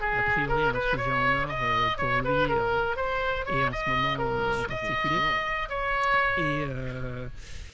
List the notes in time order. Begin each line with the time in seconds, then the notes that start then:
0.00 G#4
0.48 A#4
0.73 B4
0.97 C#5
1.48 D#5
1.97 C#5
2.24 B4
2.48 A#4
2.96 C5
3.45 C#5
3.72 D#5
4.18 A#4
4.69 D#5
5.69 C#5